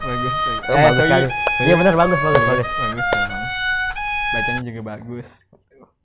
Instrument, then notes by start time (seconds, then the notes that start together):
oboe
0.00 D#5
0.62 F#5
1.28 G#5
1.99 C#5
2.61 D#5
2.96 F5
3.28 F#5
3.95 G#5